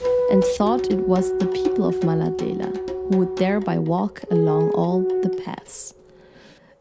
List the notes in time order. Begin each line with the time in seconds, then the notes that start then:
0.00 B4
0.60 F#4
4.27 G#4
4.88 F#4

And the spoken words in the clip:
and thought it was the people of Maladela who would thereby walk along all the paths.